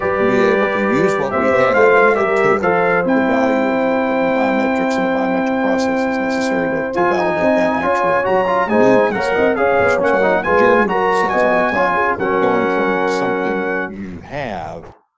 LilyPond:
<<
  \new Staff \with { instrumentName = "trumpet" } { \time 4/4 \tempo 4 = 138 d''2. e''4 | f''4 e''4 f''4 g''4~ | g''1~ | g''1 |
gis''2. ais''4 | gis''4 fis''4 f''4 fis''4 | gis''4 ais''4 gis''2 | fis''1 | }
  \new Staff \with { instrumentName = "horn" } { \time 4/4 b'2. c''4~ | c''4 ais'4 c''2~ | c''1~ | c''1~ |
c''4 dis''4 cis''2 | c''4 cis''8 dis''8 cis''2 | b'4 ais'4 dis''4 cis''8 gis'8 | ais'1 | }
  \new Staff \with { instrumentName = "trombone" } { \time 4/4 g'1 | f'4 g'4 a'4 e'4~ | e'1~ | e'1 |
f'8 dis'4. f'4 fis'8 f'8 | dis'4 ais'4 gis'4 cis'8 dis'8 | f'4 fis'2 f'4 | cis'1 | }
  \new Staff \with { instrumentName = "tuba" } { \time 4/4 g2. c'8 b8 | a4 g4 f4 c'4~ | c'1~ | c'1 |
f'4 c'4 cis'4 fis4 | gis4 ais8 c'8 cis'8 b8 ais4 | gis4 fis4 b4 cis'4 | fis1 | }
>>